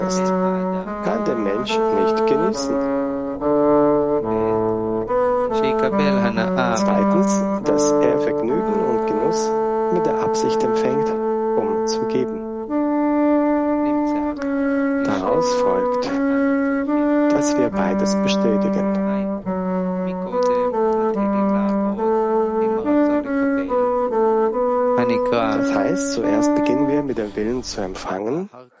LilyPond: \new Staff \with { instrumentName = "bassoon" } { \time 4/4 \tempo 4 = 71 fis4 gis4 a4 cis4 | d4 a,4 b8 a8 g8 fis8 | g4 d4 a2~ | a2. d'4~ |
d'4 cis'4 b4 cis'4 | d'4 g2 fis4 | b8 a8 g4 a4 d'8 cis'8 | b8 a8 b4 cis'4 d'4 | }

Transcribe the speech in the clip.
ist, kann der Mensch nicht genießen. Zweitens, dass er Vergnügen und Genuss mit der Absicht empfängt, um zu geben. Daraus folgt, dass wir beides bestätigen. Das heißt, zuerst beginnen wir mit dem Willen zu empfangen,